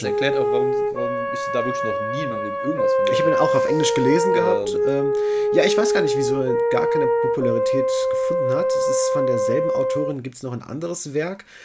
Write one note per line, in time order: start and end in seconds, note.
0.03 0.94 G#4
0.94 2.77 C#5
2.77 3.67 C5
3.67 4.59 A#4
4.62 6.46 G#4
6.46 7.38 A#4
7.39 10.16 C5